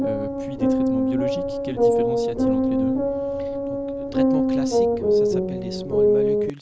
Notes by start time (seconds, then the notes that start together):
0.00 C#4
0.60 C4
1.17 C#4
1.76 A#3
2.37 C4
2.95 C#4
4.14 C4
4.71 A#3
5.01 G#3
5.30 F#3
5.90 G#3